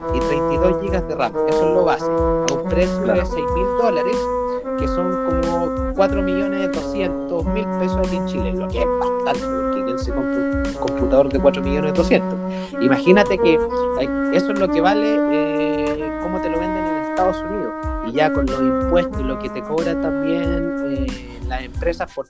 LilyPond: \new Staff \with { instrumentName = "bassoon" } { \time 4/4 \tempo 4 = 91 e2 dis4 e4 | fis4 b2 c'4~ | c'4 cis'4~ cis'16 cis4 fis8.~ | fis4~ fis16 b4 c'4 cis'8.~ |
cis'16 cis4 fis2 cis'8 b16~ | b16 ais8 b8 cis'4 d'4.~ d'16~ | d'16 dis'2.~ dis'16 cis'8 | c'4 gis4 cis'2 | }